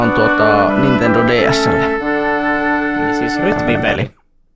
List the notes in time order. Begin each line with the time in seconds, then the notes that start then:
0.00 B3 D4 F#4 D5
0.35 A3
0.65 G3 B4 E5
1.00 E3 G4
1.34 A3 C#4 A4
1.98 D3 D4 F#5
3.33 D4